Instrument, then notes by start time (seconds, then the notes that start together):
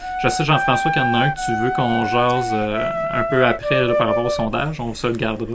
flute
0.00 F#5
0.48 G5
1.35 F#5
2.70 E5
3.62 D5